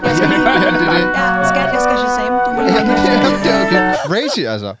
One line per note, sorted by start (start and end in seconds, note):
0.00 1.14 B2
0.00 1.13 D#4
0.00 2.82 F#4
0.00 1.15 B4
1.14 1.70 F#3
1.14 1.69 A#3
1.14 1.71 C#5
1.69 2.54 B3
1.69 2.55 B3
1.69 1.99 D5
1.99 2.27 B4
2.28 3.27 F#5
2.55 2.83 A3
2.55 2.83 C#4
2.82 3.69 G3
2.82 3.39 D4
2.82 3.38 B4
3.27 3.41 D5
3.41 3.66 C#4
3.41 3.96 A4
3.41 3.70 E5
3.66 3.96 F#3
3.66 3.94 D#4
3.66 3.96 F#5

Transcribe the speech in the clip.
Jeg skal lige, ja, det er det. ja, skat, ja. jeg skal Shazam. Du må lige Jamen, holde det, er, det er okay, crazy, altså.